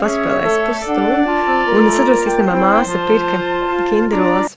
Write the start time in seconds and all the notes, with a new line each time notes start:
0.00 C#4 G#4 C#5 E5
0.41 A3 A4
0.81 D4 D5 F#5
1.24 F4 A5
1.46 C4
1.65 A#3 A#5
1.86 A3
2.08 A#3
2.26 G5
2.45 C4 E4 C5
2.84 F3 F4 A5
3.66 F4
4.09 D4 D5 A#5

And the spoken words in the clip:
paspēlēsi pusstundu, un es atceros, īstenībā māsa pirka kinderols